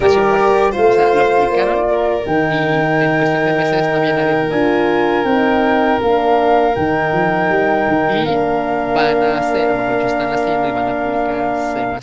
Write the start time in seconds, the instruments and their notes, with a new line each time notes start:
0.00 tuba G3, horn G4, violin A#4, flute D5
0.71 tuba A3, horn F4, violin C5, flute F5
1.49 tuba A#3, flute D5
1.90 violin A#4
2.24 tuba D#3, horn D#4, flute G5
4.50 tuba D4, horn F4, flute G#5
5.24 tuba C4, horn D#4, flute G5
6.01 tuba A#3, horn D4, flute F5
6.74 tuba D#3, horn D#4, flute G5
7.12 tuba F3
7.49 tuba G3
7.88 tuba D#3
8.25 tuba A#3, horn D4, flute F5